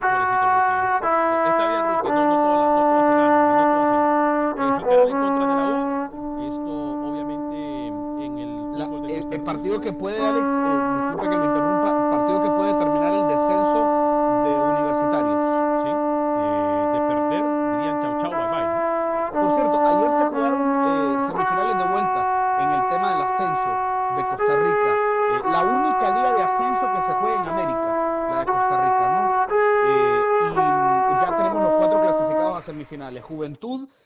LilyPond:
\new Staff \with { instrumentName = "trombone" } { \time 4/4 \tempo 4 = 59 fis'4 e'4 d'2~ | d'8 cis'16 b16 cis'4 d'2~ | d'2 cis'4 d'4~ | d'1~ |
d'2 e'4 d'4 | cis'4 fis'2. | gis'4 fis'2 e'4 | fis'4 gis'4 fis'8. e'16 dis'4 | }